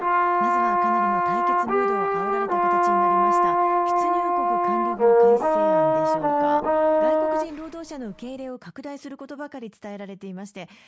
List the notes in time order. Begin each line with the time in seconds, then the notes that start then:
0.00 F4
1.69 G4
2.48 F4
4.98 A#3
5.42 D#4
6.20 D4
6.64 D#4